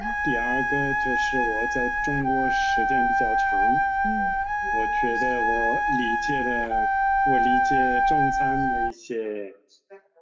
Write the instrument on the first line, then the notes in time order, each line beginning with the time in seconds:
flute
0.00 G#5
2.23 G5
4.44 G#5
6.69 G5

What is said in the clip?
第二个就是我在中国时间比较长，嗯我觉得我理解的，我理解中餐的一些，